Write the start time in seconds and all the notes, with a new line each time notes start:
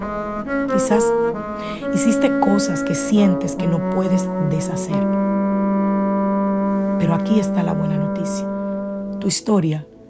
0.00 G#3
0.45 C#4
0.67 C4
0.88 A#3
1.32 G#3
1.80 C#4
3.13 C#3
3.57 F#3
4.87 G3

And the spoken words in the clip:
Quizás Hiciste cosas que sientes que no puedes deshacer. Pero aquí está la buena noticia. Tu historia